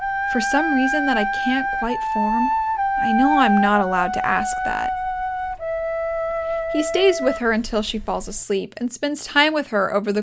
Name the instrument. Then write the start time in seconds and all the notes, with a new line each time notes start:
flute
0.00 G5
1.87 A5
2.77 G5
3.72 F#5
5.58 E5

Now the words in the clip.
For some reason that I can't quite form, I know I'm not allowed to ask that. He stays with her until she falls asleep and spends time with her over the